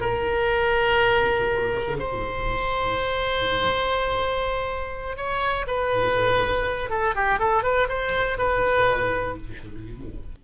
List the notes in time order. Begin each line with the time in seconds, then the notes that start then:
0.00 A#4
1.99 C5
5.16 C#5
5.67 B4
6.90 A4
7.15 G4
7.39 A4
7.63 B4
7.88 C5
8.37 B4